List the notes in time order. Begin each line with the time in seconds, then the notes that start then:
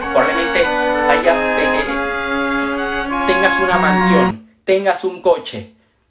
0.00 A#3 C#4 C#5 F#5
0.62 B3 D4 B4
0.93 A4
1.23 C4 D#4 G#4 G#5
1.83 C#4 F5
2.76 F#5
3.08 F4 C#5 G#5
3.71 F#3 F#4 A#5
3.99 F4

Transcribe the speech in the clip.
Probablemente hayas, te, eh, tengas una mansión, tengas un coche,